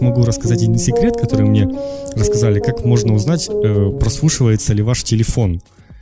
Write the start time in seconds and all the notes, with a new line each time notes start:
0.00 C#4
0.44 F3
0.89 A#3
1.29 C4
1.73 C#4
2.19 G#3
2.60 A#3
2.82 G#3
3.03 F#3
3.47 G#3
3.90 C#3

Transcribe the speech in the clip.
могу рассказать один секрет, который мне рассказали, как можно узнать, э, прослушивается ли ваш телефон.